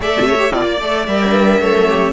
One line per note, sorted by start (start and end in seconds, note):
0.00 0.52 A3
0.00 0.37 A4
0.00 0.25 D5
0.00 0.52 E5
0.25 0.52 C#5
0.37 0.51 G4
0.52 0.81 A#3
0.52 0.79 F4
0.52 1.05 D5
0.52 1.60 D5
0.81 1.07 A3
0.81 1.08 A4
1.06 1.59 G3
1.06 1.62 A#4
1.06 2.11 E5
1.59 2.11 A3
1.59 1.88 A4
1.59 2.11 C#5
1.88 2.11 G4